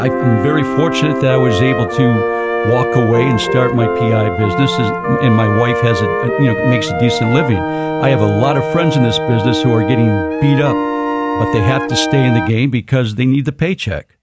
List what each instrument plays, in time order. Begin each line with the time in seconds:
0.00 tuba C4, trombone C4, horn F4, trumpet G4
0.63 horn E4
1.26 tuba A3, horn F4, trumpet D#5
1.88 tuba A#3, trombone A#3, trumpet D5
3.10 tuba F3, trombone A3, trumpet C5
3.43 tuba G3, trombone A#3
3.75 tuba A3, trombone C4, trumpet F5
4.40 tuba F3, trombone F4, horn A4
5.00 tuba A#3, horn A#4, trumpet D5
5.95 tuba G#3
6.25 tuba G3, trombone D#4, trumpet D#5
6.58 tuba D#3
6.87 tuba A#3, trumpet F5
7.21 trombone D4
7.51 tuba D#3, trombone D#4, trumpet G5
9.40 tuba D#4
10.30 trumpet G#5
10.64 tuba D4, trombone F4, trumpet A#5
11.57 trumpet G#5
11.88 trombone D#4, tuba D#4, trumpet G5